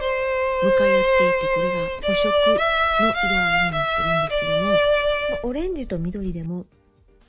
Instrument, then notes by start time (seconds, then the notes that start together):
violin
0.00 C5
2.02 D5
2.58 E5
3.14 F5
3.72 E5
4.29 D5